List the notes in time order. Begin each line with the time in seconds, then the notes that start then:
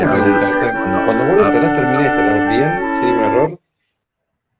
0.00 B3 D4 G4 G5
0.70 C#4 E4 A4
1.40 D4 F#5
2.44 G5
2.74 C#4 E4 A5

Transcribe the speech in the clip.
Eh, cuando, cuando vos lo instalás, termina de instalar bien, sin ningún error.